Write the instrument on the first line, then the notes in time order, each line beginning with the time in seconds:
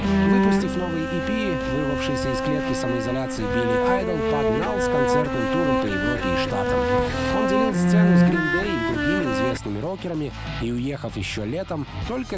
cello
0.00 G3
0.61 C4
3.40 B3
4.00 A3
4.65 B3
5.25 C4
5.88 D4
6.19 C4
6.48 B3
7.12 C4
7.72 F3
8.33 F4
8.65 E4
8.94 D4
9.23 C4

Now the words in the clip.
Выпустив новый EP, вырвавшийся из клетки самоизоляции Билли Айдол погнал с концертным туром по Европе и Штатам. Он делил сцену с Green Day и другими известными рокерами и, уехав еще летом, только